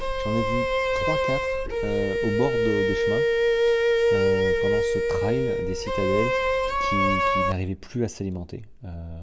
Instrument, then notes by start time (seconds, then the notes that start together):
viola
0.00 C5
1.70 A#4
5.86 C5
6.69 C#5